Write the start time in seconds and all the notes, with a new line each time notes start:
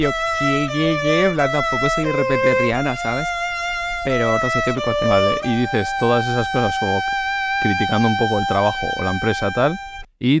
0.02 E5
0.68 D5
1.38 E5
2.04 C5
2.74 F5
4.08 E5
4.77 D5
5.42 G5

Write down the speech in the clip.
yo, ¿qué, qué, qué? En plan, tampoco soy de repente Rihanna, ¿sabes? Pero no sé, estoy muy contento. Vale, y dices todas esas cosas como criticando un poco el trabajo o la empresa tal y